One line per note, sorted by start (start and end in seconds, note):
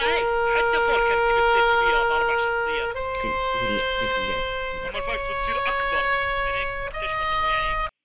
0.00 2.95 A#4
2.95 4.91 C5
4.93 6.90 C#5
6.93 7.89 D#5